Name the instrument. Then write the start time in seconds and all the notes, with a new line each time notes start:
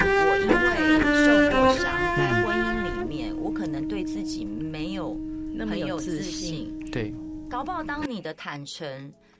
cello
0.00 G4
0.52 F4
0.76 D#4
1.02 D4
1.51 C4
1.77 F4
3.02 D#4